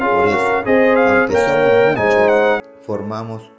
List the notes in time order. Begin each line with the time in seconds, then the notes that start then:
0.00 C#4 F4 G#4 F5
0.31 F#4 A#4
0.65 C4 G#4 C5 D#5
0.95 F5
1.29 A#3 A#4 C#5 G5
1.95 G#3 D#4 C5 G#5
2.28 F#5